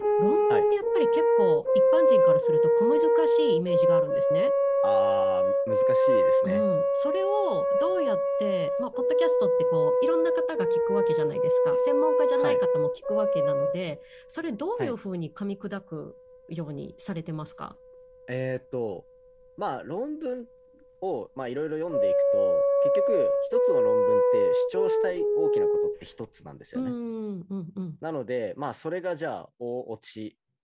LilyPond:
\new Staff \with { instrumentName = "horn" } { \time 4/4 \tempo 4 = 74 gis'4 ais'4 c''4 ais'4~ | ais'8 c''8 cis''2 c''4 | cis''2. b'4~ | b'4 ais'4 b'2 |
cis''4 b'2.~ | b'1~ | b'2. cis''4~ | cis''4 b'4. a'8 gis'4 | }